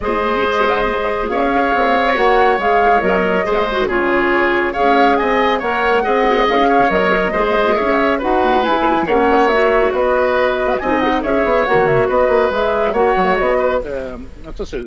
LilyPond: <<
  \new Staff \with { instrumentName = "flute" } { \time 4/4 \tempo 4 = 139 dis''2. f''4~ | f''4 fis''4 f''4 dis''4~ | dis''4 cis''2 f''4 | gis''4 fis''2 f''4 |
dis''2 e''4 fis''4 | gis''4 fis''4 e''4 dis''4~ | dis''4 gis''8 fis''8 e''4 fis''8 e''8 | dis''4 e''4 fis''4 dis''4 | }
  \new Staff \with { instrumentName = "oboe" } { \time 4/4 c''2. cis''4~ | cis''1 | c''4 gis'2 cis''4 | dis''4 cis''4 dis''4. cis''8~ |
cis''4 c''4 cis''4 b'4~ | b'4 cis''2 b'4~ | b'4 dis''4 cis''2 | b'2 cis''4. b'8 | }
  \new Staff \with { instrumentName = "clarinet" } { \time 4/4 gis'1~ | gis'4 fis'4 gis'4 ais'4 | gis'8 fis'8 f'2 gis'4~ | gis'4 ais'4 gis'2 |
ais'4 gis'2 fis'4 | e'4 cis'4 fis'2~ | fis'4 dis'4 gis'4 fis'4~ | fis'4 gis'4 fis'2 | }
  \new Staff \with { instrumentName = "bassoon" } { \time 4/4 gis2. cis'4 | c'4 ais4 gis4 fis4 | gis4 cis2 cis'4 | c'4 ais4 c'4 cis'4 |
fis4 gis4 cis'4 dis'4 | e'4 ais2 b4~ | b4 c'4 cis'8 b8 ais4 | b8 ais8 gis4 ais8 fis8 b4 | }
>>